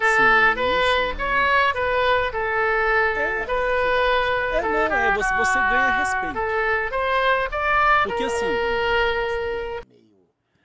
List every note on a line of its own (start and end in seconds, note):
0.00 0.55 A4
0.55 1.13 B4
1.18 1.74 C#5
1.74 2.32 B4
2.32 3.47 A4
3.47 4.62 B4
4.62 4.89 A4
4.89 5.18 G4
5.19 6.34 F#4
6.34 6.91 A4
6.91 7.48 C5
7.51 8.08 D5
8.08 9.81 A#4